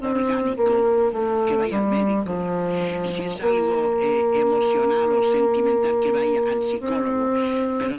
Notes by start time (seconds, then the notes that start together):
0.00 C4
0.57 A#3
1.12 A3
1.70 G3
2.25 F3
3.41 A#3
6.79 C4